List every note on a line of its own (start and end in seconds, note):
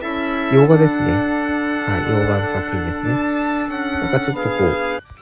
0.00 0.69 C#4
0.00 0.67 E4
0.00 4.34 A4
0.00 0.67 E5
0.69 4.99 D4
0.69 2.01 D4
0.69 3.03 F#5
2.01 3.01 D3
3.02 3.68 D4
3.02 3.69 A5
3.68 4.32 C#4
3.68 4.36 F#5
4.32 4.99 B3
4.32 4.99 G#4
4.32 4.99 F5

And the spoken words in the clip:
洋画ですね。はい、洋画の作品ですね。なんかちょっとこう、